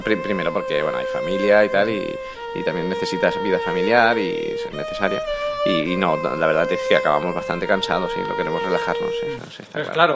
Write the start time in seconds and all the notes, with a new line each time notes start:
0.00 C5
2.35 A#4
4.73 D#5
5.26 D5
5.86 C5
7.61 A#4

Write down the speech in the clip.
Pri- primero porque, bueno, hay familia y tal, y, y también necesitas vida familiar y es necesaria. Y, y no, la verdad es que acabamos bastante cansados y lo queremos relajarnos. Eso, está Pero claro.